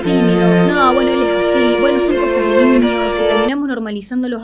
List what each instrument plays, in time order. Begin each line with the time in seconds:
0.00 cello F3, viola F4, violin A4 D#5
0.70 cello A#3, violin A#4 D5
2.10 cello A3, violin C5
2.80 cello A#3, violin A#4 D5
3.17 violin A4